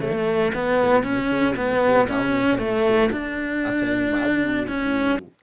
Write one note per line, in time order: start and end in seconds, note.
0.00 0.52 A3
0.54 1.03 B3
1.03 1.55 C#4
1.56 2.07 B3
2.08 2.58 C#4
2.58 3.09 A3
3.11 4.66 D4
4.67 5.19 C#4